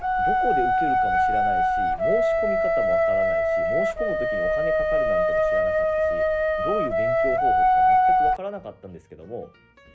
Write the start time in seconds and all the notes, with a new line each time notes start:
0.00 F#5
1.97 E5
3.95 D#5
6.89 E5
7.37 F#5